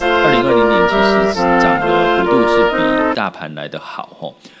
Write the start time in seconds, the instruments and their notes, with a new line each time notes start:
0.00 bassoon A3, clarinet F4, oboe C5, flute F5
0.46 bassoon A#3, oboe A#4, flute D5
0.89 bassoon G3, clarinet G4, flute E5
1.34 bassoon F3, clarinet C4, oboe A4, flute F5
1.79 bassoon A3, clarinet F4, oboe C5
2.24 bassoon A#3, oboe A#4, flute D5
2.68 bassoon C4, clarinet D#4, flute D#5
2.97 oboe A4